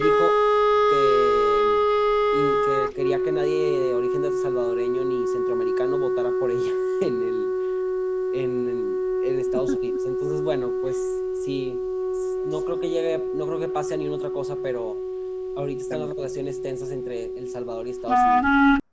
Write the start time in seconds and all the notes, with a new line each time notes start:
0.00 G#4
2.90 F#4
18.08 B3
18.41 C#4